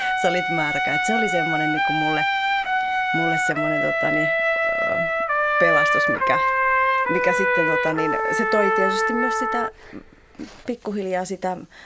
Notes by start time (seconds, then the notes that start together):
0.00 F#5
1.76 G5
2.65 F#5
3.55 E5
5.28 D5
6.20 C5
7.05 B4
7.96 A4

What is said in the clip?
sä olit märkä. Et se oli semmoinen niin kuin mulle, mulle semmoinen tota, niin, pelastus, mikä, mikä sitten tota, niin, se toi tietysti myös sitä pikkuhiljaa sitä